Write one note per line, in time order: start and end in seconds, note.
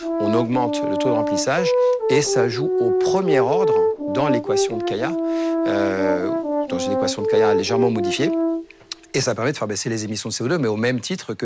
0.00 0.49 E4
0.51 1.50 D4
1.54 2.00 B4
2.00 2.24 A4
2.25 2.49 G4
2.49 3.23 F#4
3.23 3.47 G4
3.47 3.96 A4
3.98 4.45 D4
4.45 4.69 G4
4.71 4.95 F4
4.98 5.95 E4
5.95 6.19 D4
6.19 6.43 E4
6.43 6.67 D4
6.67 7.16 C4
7.16 7.65 A4
7.67 7.92 G4
7.93 8.16 F4
8.16 8.65 E4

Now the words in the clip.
on augmente le taux de remplissage et ça joue au premier ordre dans l'équation de Kaya, euh, dans une équation de Kaya légèrement modifiée et ça permet de faire baisser les émissions de CO2, mais au même titre que